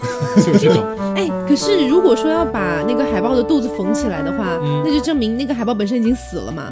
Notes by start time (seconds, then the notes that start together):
0.00 B3
0.64 A3
0.96 G3
1.26 F#3
1.59 D3
1.89 A3
2.55 D3
3.81 D4
4.11 C#4
4.42 B3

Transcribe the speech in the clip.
就是这种。哎，可是如果说要把那个海豹的肚子缝起来的话，嗯那就证明那个海豹本身已经死了嘛。